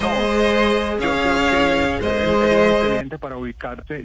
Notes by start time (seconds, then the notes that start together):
0.00 G#3 G#4 C5 D#5
0.98 C#4 C#5 F5
2.01 G#3 C5 D#5